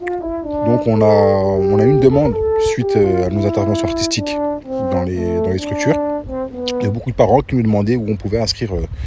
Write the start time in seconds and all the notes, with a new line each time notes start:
0.00 F4
0.21 E4
0.43 D4
0.92 A4
1.41 G4
2.10 A4
2.23 A#4
2.32 A4
2.79 G4
3.03 F4
3.25 E4
4.15 D4
4.63 C4
5.13 A3
5.56 D4
6.26 C4
6.51 B3